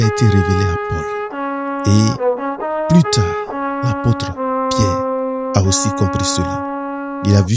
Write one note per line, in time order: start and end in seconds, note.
0.01 1.31 G#4
1.31 2.18 C#4
2.18 2.37 B3
2.37 2.58 C#4
2.60 3.03 D#4
3.03 3.47 G#4
3.50 4.34 C#4
4.34 5.64 C4
5.64 7.48 C#4